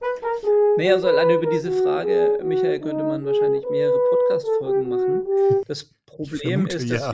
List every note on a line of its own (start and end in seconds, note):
0.01 0.21 B4
0.22 0.42 A#4
0.43 0.83 G#4
0.83 1.03 F#4
1.03 1.43 B4
1.43 1.63 A#4
1.64 2.01 F#4
2.01 2.40 G#4
2.40 2.80 F#4
2.81 3.21 D#4
3.21 3.61 G#4
3.63 4.43 B4
4.43 4.63 A4
4.64 4.84 G4
4.84 5.24 F#4
5.24 5.63 G4